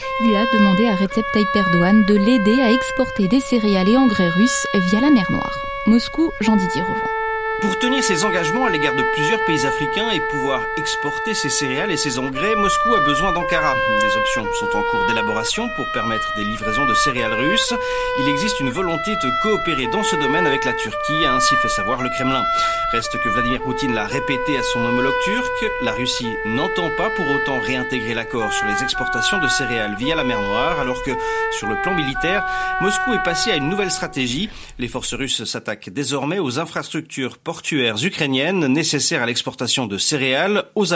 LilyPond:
\new Staff \with { instrumentName = "oboe" } { \time 4/4 \tempo 4 = 56 c''4 cis''4 c''4 cis''4~ | cis''2 a'2~ | a'2.~ a'8 d''8~ | d''8 c''4 ais'4 dis''4 d''8 |
c''8 b'4 e''4 a'4 d''8~ | d''8 e''4 d''8 a'8 b'4.~ | b'8 a'2 g'8 fis'4 | b'4 a'8 g'8 fis'2 | }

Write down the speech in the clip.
il a demandé à Recep Tayyip Erdogan de l'aider à exporter des céréales et engrais russes via la mer Noire. Moscou, Jean-Didier Revon. Pour tenir ses engagements à l'égard de plusieurs pays africains et pouvoir exporter ses céréales et ses engrais, Moscou a besoin d'Ankara. Des options sont en cours d'élaboration pour permettre des livraisons de céréales russes. Il existe une volonté de coopérer dans ce domaine avec la Turquie, a ainsi fait savoir le Kremlin. Reste que Vladimir Poutine l'a répété à son homologue turc, la Russie n'entend pas pour autant réintégrer l'accord sur les exportations de céréales via la mer Noire, alors que sur le plan militaire, Moscou est passé à une nouvelle stratégie. Les forces russes s'attaquent désormais aux infrastructures portuaires ukrainiennes nécessaires à l'exportation de céréales aux